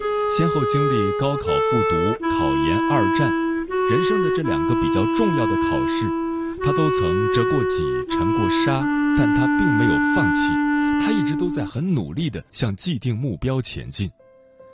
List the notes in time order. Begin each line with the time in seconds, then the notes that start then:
0.00 G#4
1.44 A4
2.20 E4
3.67 F#4
4.40 E4
6.57 F#4
8.06 E4
8.76 D4